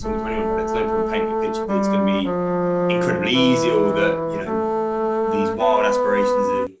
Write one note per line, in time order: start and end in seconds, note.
0.03 1.67 A3
1.67 2.22 G3
2.23 3.32 F3
3.32 4.43 E3
4.45 5.57 A3
5.57 6.67 B3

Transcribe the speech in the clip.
talking to anyone about it there's no point painting a picture that it's going to be incredibly easy or that you know these wild aspirations of